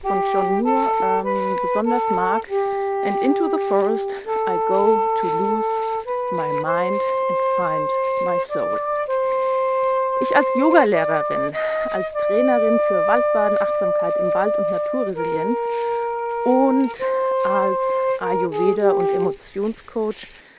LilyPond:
\new Staff \with { instrumentName = "saxophone" } { \time 4/4 \tempo 4 = 99 g'4 a'4 b'4 a'4 | g'2. a'4~ | a'2 b'4 c''4~ | c''2 d''4 c''4~ |
c''2 d''4 dis''4 | d''1~ | d''4 ais'2. | c''2 ais'8 gis'8 g'4 | }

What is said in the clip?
von John Moore ähm, besonders mag. And into the forest I go to lose my mind and find my soul. Ich als Yogalehrerin, als Trainerin für Waldbaden, Achtsamkeit im Wald und Naturresilienz und als Ayurveda und Emotionscoach